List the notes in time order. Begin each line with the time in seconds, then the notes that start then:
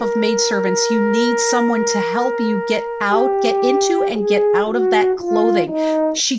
0.00 A#4
3.09 G4
4.14 G#4
4.66 F#4
5.19 F4
5.66 D#4